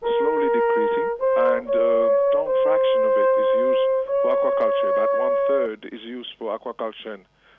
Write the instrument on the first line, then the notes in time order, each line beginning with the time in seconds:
horn
0.01 A#4
1.19 C5
1.65 C#5
2.46 C5
4.07 C#5